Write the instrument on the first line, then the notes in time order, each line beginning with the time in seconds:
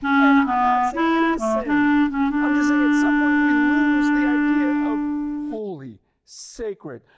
clarinet
0.02 C#4
0.46 B3
0.93 E4
1.38 A3
1.65 D4
2.10 C#4
2.30 D4